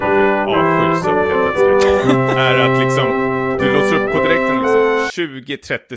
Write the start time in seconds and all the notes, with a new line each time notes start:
0.00 G3 D4 G4 B4
0.51 E3 E4 C5
1.01 F#3 D4 A4 D5
1.30 C4
1.53 G3 B3 G4
2.02 C3 C4 E5
3.06 C4
3.58 G3 B3 D5
4.07 E5
4.13 C4
4.61 A3 A4 F#5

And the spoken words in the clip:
varför jag avskyr Soul helt plötsligt, är att liksom, du låser upp på direkten liksom 20-30